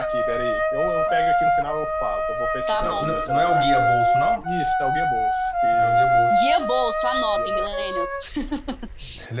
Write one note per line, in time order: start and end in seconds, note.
0.00 1.08 D#5
1.08 1.63 F5
1.64 3.27 D#5
3.27 4.37 F5
4.43 5.52 F#5
5.52 6.58 F5
6.58 7.68 D#5
7.71 8.26 C#5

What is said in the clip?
aqui, peraí. Eu, eu pego aqui no final eu falo. Eu vou pesquisar. Tá bom. Não, não, é o guia bolso, não? Isso, é o guia bolso. Que... É o guia bolso. Guia bolso, anotem, millennials. Ele,